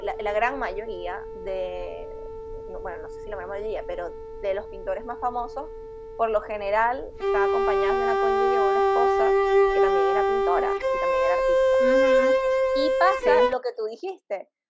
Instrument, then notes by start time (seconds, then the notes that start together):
violin
0.00 A4
7.21 G4
10.81 C5
13.22 B4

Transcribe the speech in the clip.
la, gran mayoría de, bueno, no sé si la mayoría, pero de los pintores más famosos, por lo general estaban acompañados de una cónyuge o una esposa que también era pintora y también era artista. Y pasa lo que tú dijiste.